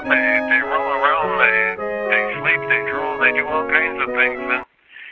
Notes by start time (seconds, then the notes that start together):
0.00 C4 D#4 D#5 G#5
0.58 C#4 G#4 C#5 E5
1.18 F#3 A4 D#5
1.46 E5
1.60 F#5
1.76 G#3 G#4 C5 D#5
2.05 F#4
2.30 C#3 E4 G#4 C#5
2.92 C#4
3.16 B3 D#4
3.47 A#3 C#4 F#4
4.04 B3 D#5
4.34 C#4 E5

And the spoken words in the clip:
They they roll around. They they sleep. They drool. They do all kinds of things, and